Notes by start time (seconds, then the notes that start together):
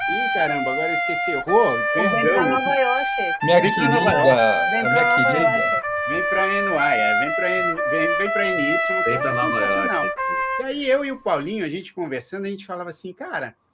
0.00 G5
0.47 F5
1.47 D5
2.41 G5
3.40 A5
4.37 G5
4.84 F5
5.33 E5
5.82 D5
6.77 F5
7.25 E5
7.76 D5
8.25 E5
9.20 D5
10.17 C5